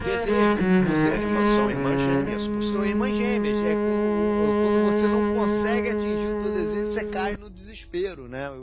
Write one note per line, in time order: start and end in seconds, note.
0.01 0.28 A#3
0.28 0.56 G#3
0.59 0.86 F#3
0.86 1.14 D#3
1.15 1.71 G#3
1.72 2.25 C#3
2.25 7.34 G#3